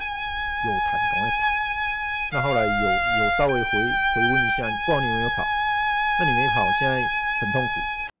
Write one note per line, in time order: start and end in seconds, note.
0.00 2.30 G#5
2.31 3.47 F5
3.48 4.62 G5
4.62 8.08 G#5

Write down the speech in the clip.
有弹，赶快跑。那后来有有稍微回回温一下，不知道你有没有跑？那你没跑，现在很痛苦，